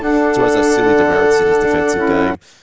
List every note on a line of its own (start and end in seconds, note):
0.00 0.78 D4
0.00 1.95 D4
0.00 2.34 A4
0.00 2.35 F#5
0.79 1.57 D3
1.60 1.96 D4
1.95 2.35 C#4
1.95 2.34 E4